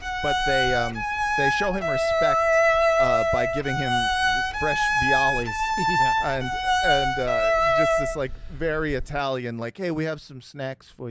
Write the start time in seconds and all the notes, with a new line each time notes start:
0.00 F#5
0.94 G#5
1.81 E5
3.62 F#5
4.53 G#5
5.45 A5
6.40 F#5
7.27 E5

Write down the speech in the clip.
but they um, they show him respect uh, by giving him fresh bialys Yeah. and and uh, just this like very Italian, like, hey, we have some snacks for